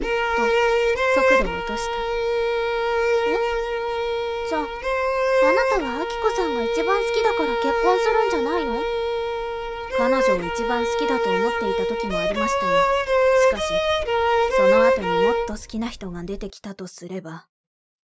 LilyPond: \new Staff \with { instrumentName = "violin" } { \time 4/4 \tempo 4 = 124 ais'2 c''4 ais'4~ | ais'1~ | ais'2 c''2 | ais'1~ |
ais'1~ | ais'8 c''4 ais'2~ ais'8~ | ais'4 dis''8 cis''4. c''4 | dis''4 ais'4 c''4 ais'4 | }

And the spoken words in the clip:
と、速度を落とした。え？じゃあ、なたはアキコさんが一番好きだから結婚するんじゃないの？彼女を一番好きだと思っていた時もありましたよ。しかし、その後にもっと好きな人が出てきたとすれば。